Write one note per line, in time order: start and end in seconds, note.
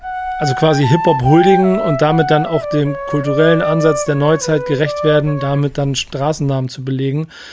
0.00 0.60 F#5
0.61 0.81 G5
0.81 1.21 A5
1.23 1.62 G5
1.62 2.03 E5
2.04 2.44 F#5
2.44 2.61 E5
2.61 2.81 D5
2.83 3.24 C#5
3.24 4.04 D5
4.04 4.41 C#5
4.41 4.81 B4
4.83 5.23 D5
5.24 5.64 C#5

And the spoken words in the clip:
also quasi Hip-Hop huldigen und damit dann auch dem kulturellen Ansatz der Neuzeit gerecht werden, damit dann Straßennamen zu belegen.